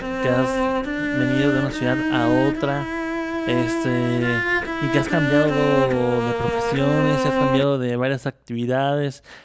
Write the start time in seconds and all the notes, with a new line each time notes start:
0.00 C4
0.84 D4
1.71 D#4
2.55 E4
4.21 F4
4.65 E4
5.09 D4
5.48 C4
5.91 A#3
6.76 C4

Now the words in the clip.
que has venido de una ciudad a otra, este, y que has cambiado de profesiones, has cambiado de varias actividades,